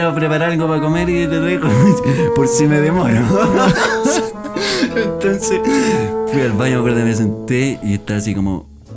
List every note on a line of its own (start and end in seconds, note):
0.00 0.54 E4
0.56 1.09 D#4
1.09 1.62 C#4
1.62 2.15 B3
2.15 2.68 A#3
2.68 3.21 F#3
3.26 3.75 B3
3.75 4.28 A3
4.32 4.86 G#3
4.86 5.38 E3
5.38 6.45 A3
6.45 7.52 A2